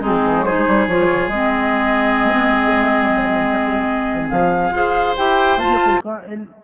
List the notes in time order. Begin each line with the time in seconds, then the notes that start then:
0.00 G#3 C4 D#4 G#4
0.44 D#4 G#4 C5
0.67 G3
0.87 F3 F4 C#5
1.27 G#3 C4 D#5
4.29 F3 F5
4.70 F4 G#4 C5
5.16 E4 G4 G5
5.58 F4 A5